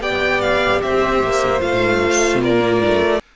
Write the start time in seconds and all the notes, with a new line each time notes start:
0.00 B3 G4 D5 G5
0.41 F5
0.81 C4 C5 E5
1.23 A#3
1.59 A3 F4 F5
2.41 A#3 A#4 D5
2.85 A3